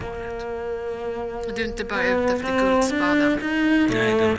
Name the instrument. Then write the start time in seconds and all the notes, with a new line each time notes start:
cello
0.00 A#3
1.93 B3
2.42 C4
2.89 D4
3.40 D#4
3.89 A3